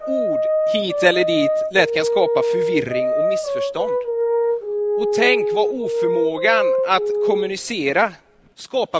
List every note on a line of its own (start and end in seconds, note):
0.00 0.87 D#5
0.88 1.12 D5
1.12 1.70 D#5
1.74 2.88 A#4
2.88 3.44 D#5
3.44 3.73 C#5
3.75 4.04 B4
4.04 4.61 A#4
4.61 5.76 G#4
5.76 6.34 A#4
6.35 6.92 C5
6.94 7.52 G#4